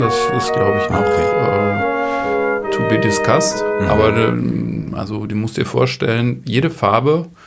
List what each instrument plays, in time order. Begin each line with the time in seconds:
0.00 tuba A#3, trombone F#4, horn A#4, trumpet C#5
0.46 trumpet D#5
0.90 tuba G#3, trombone G#4, horn B4, trumpet F5
1.77 tuba A#3, trombone C#4, horn C#5
2.22 tuba G#3, horn B4
2.61 tuba G3, trombone D#4, horn A#4, trumpet D#5
3.50 tuba G#3, horn G#4, trumpet B4